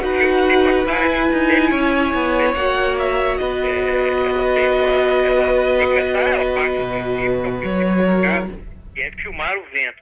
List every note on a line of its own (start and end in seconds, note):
0.00 0.86 D#4
0.00 0.85 F#4
0.00 1.70 B4
0.00 0.87 F#5
0.86 1.28 E4
0.86 2.56 E4
0.86 2.54 G#5
1.32 1.71 D#4
1.70 2.13 C#4
1.70 3.39 C#5
2.13 2.54 B3
2.54 3.38 A#3
2.54 8.23 F#4
2.54 2.96 F#5
2.98 3.37 E5
3.37 6.78 B3
3.37 8.05 B4
3.37 7.60 D#5
6.78 7.62 B2
7.63 8.48 F#3
7.63 8.48 C#5
8.05 8.48 A#4
8.23 8.44 E4